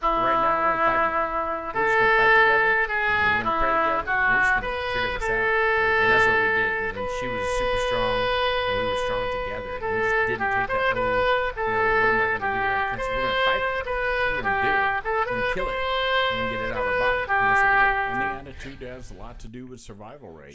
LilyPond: \new Staff \with { instrumentName = "oboe" } { \time 4/4 \tempo 4 = 104 e'2. a'4~ | a'4 gis'4 e'4 fis'4 | b'4 a'2. | b'1~ |
b'4 a'4 g'8 c''8 b'4 | a'4. g'4 c''4. | b'4 g'4 a'8 b'8 c''4~ | c''4 b'4 g'2 | }